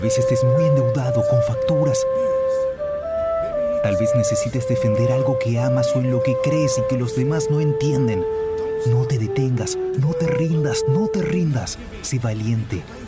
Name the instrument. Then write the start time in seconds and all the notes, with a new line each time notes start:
horn
0.00 C5
1.02 D5
1.52 C5
2.77 D5
3.02 E5
3.52 D5
4.52 C5
5.54 D5
6.02 C5
7.03 A4
9.24 G4
9.51 F#4
10.03 B4
10.49 A4